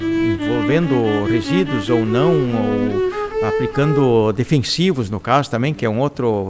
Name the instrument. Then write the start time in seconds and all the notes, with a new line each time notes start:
viola
0.00 E4
0.38 D4
0.83 C#4
1.04 D4
1.24 E4
1.44 C#4
1.65 D4
1.86 E4
2.06 F#4
2.49 B3
2.90 F#4
3.11 G#4
3.30 A4
3.72 G#4